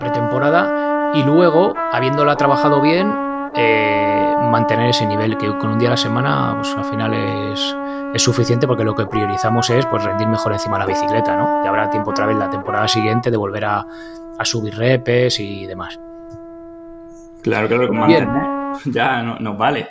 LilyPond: \new Staff \with { instrumentName = "trombone" } { \time 4/4 \tempo 4 = 102 d'2. e'4 | d'4 cis'4 d'2~ | d'4 cis'2.~ | cis'2.~ cis'8 fis'8~ |
fis'8 e'2 d'4.~ | d'8 cis'4 fis'4 e'4.~ | e'1~ | e'2~ e'8 d'8 cis'4 | }